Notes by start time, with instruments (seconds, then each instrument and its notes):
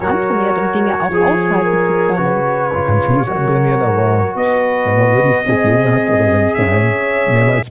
0.00 tuba F#3, trombone F#4, horn A#4, trumpet C#5
1.09 tuba F3, horn G#4, trombone G#4
1.63 horn A#4
2.15 tuba C#3, trombone F#4, horn B4
2.73 trombone F4
3.26 tuba F#3, trombone F#4, horn A#4
4.35 tuba B3, horn B4, trumpet D#5
5.45 tuba C4, trombone G#4, horn D#5
6.54 tuba C#4, horn C#5, trumpet E5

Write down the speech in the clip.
antrainiert, um Dinge auch aushalten zu können. Man kann vieles antrainieren, aber pff, wenn man wirklich Probleme hat oder wenn es daheim mehrmals